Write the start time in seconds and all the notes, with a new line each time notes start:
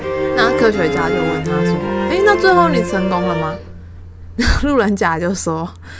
0.00 D#3 D#4 G4 C5
0.36 D4
0.71 D3 C4 G#4 F5
1.07 D#3
1.43 F3 F4 A4 C5
1.79 G3 A#4
2.12 A3 C5
2.51 F3
2.87 A#3 D5
3.21 A#4